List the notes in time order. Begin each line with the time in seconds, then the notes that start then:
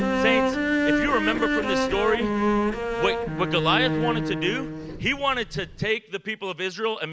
0.00 C4
0.53 D4
1.10 D#4
1.38 D4
1.63 C4
1.92 A#3
2.19 G#3
2.72 A#3
3.26 D#3